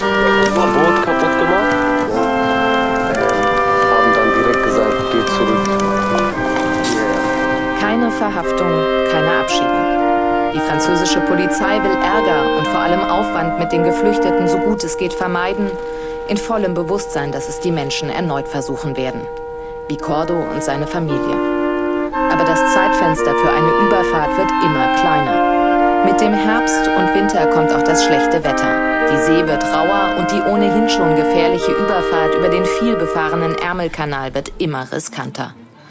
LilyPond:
<<
  \new Staff \with { instrumentName = "flute" } { \time 4/4 \tempo 4 = 57 d''4 e''4 f''2 | dis''4 d''4 c''2 | dis''4 f''4 g''2 | f''2 g''2~ |
g''1~ | g''4 a''4 ais''4 a''8 g''8 | f''4 g''4 f''4 dis''4 | f''2 dis''2 | }
  \new Staff \with { instrumentName = "oboe" } { \time 4/4 ais'8 a'8 g'4 c''4 d''4~ | d''8 c''4 b'8 g'2 | c''4. ais'4. c''4~ | c''4 ais'2.~ |
ais'1~ | ais'4 c''4 d''4 c''4~ | c''8 ais'2 gis'8 g'4 | c''4 ais'2. | }
  \new Staff \with { instrumentName = "clarinet" } { \time 4/4 g'8 f'8 e'8 d'8 c'4 g'4~ | g'4.~ g'16 f'16 dis'2 | g'4 f'4 dis'2~ | dis'4 d'4 dis'2~ |
dis'1 | f'4 dis'4 f'4 dis'4 | f'4 dis'4 d'4 dis'4~ | dis'4 d'4 g'2 | }
  \new Staff \with { instrumentName = "bassoon" } { \time 4/4 g4 c'8 b8 a4 b4 | c'4 g4 c2 | c'4 d'4 dis'8 d'8 c'8 ais8 | gis4 ais4 dis2~ |
dis2. dis'4 | d'4 c'4 ais4 c'4 | d'4 dis'4 ais4 c'8 ais8 | gis4 ais4 dis2 | }
>>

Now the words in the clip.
das Boot kaputt gemacht und ähm, haben dann direkt gesagt, geht zurück hierher. Keine Verhaftung, keine Abschiebung. Die französische Polizei will Ärger und vor allem Aufwand mit den Geflüchteten so gut es geht vermeiden, in vollem Bewusstsein, dass es die Menschen erneut versuchen werden. Wie Cordo und seine Familie. Aber das Zeitfenster für eine Überfahrt wird immer kleiner. Mit dem Herbst und Winter kommt auch das schlechte Wetter. Die See wird rauer und die ohnehin schon gefährliche Überfahrt über den vielbefahrenen Ärmelkanal wird immer riskanter.